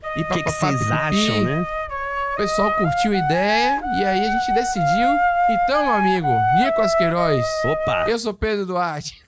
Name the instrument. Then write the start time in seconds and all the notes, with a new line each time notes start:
flute
0.02 D#5
1.89 C#5
2.36 D#5
2.84 F5
3.11 F#5
3.32 G#5
3.81 F#5
4.75 F5
5.71 G#5
6.21 F#5
6.64 E5
7.15 D#5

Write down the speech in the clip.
E O que, que papapá, vocês acham, né? O pessoal curtiu a ideia e aí a gente decidiu. Então, meu amigo, Nicolas Queiroz. Opa! Eu sou Pedro Duarte.